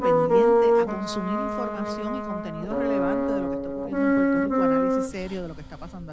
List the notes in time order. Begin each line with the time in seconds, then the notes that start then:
0.00 B3
0.28 A#3
0.85 G#3
2.69 C#3
3.90 C#4
4.49 C4